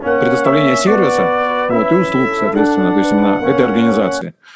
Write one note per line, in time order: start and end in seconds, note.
0.00 0.88 A#3
0.00 0.85 C#4
0.00 0.87 C#5
0.00 0.45 F#5
0.45 0.86 E5
0.85 1.72 B3
0.85 1.69 F#4
0.85 2.14 B4
0.85 1.69 D5
1.69 2.54 C#4
1.69 2.56 E4
1.69 2.54 E5
2.14 2.98 A4
2.54 3.38 D4
2.54 3.41 D4
2.54 4.21 F#5
3.00 3.41 B4
3.39 4.21 A#3
3.39 4.21 C#4
3.39 4.21 C#5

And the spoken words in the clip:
предоставления сервиса вот, и услуг, соответственно, то есть именно этой организации.